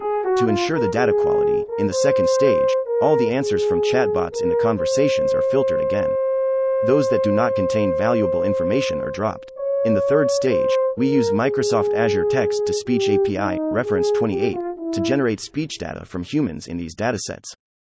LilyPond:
\new Staff \with { instrumentName = "horn" } { \time 4/4 \tempo 4 = 126 gis'8 fis'8 f'8 ais'8 gis'4. ais'8 | c''2 ais'4 gis'4~ | gis'4 ais'4 c''2~ | c''1~ |
c''1 | cis''2 c''4 ais'4 | gis'2. g'4 | dis'4 gis'4 g'8 f'8 e'4 | }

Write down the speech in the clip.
To ensure the data quality, in the second stage, all the answers from chatbots in the conversations are filtered again. Those that do not contain valuable information are dropped. In the third stage, we use Microsoft Azure Text to Speech API, reference 28, to generate speech data from humans in these datasets.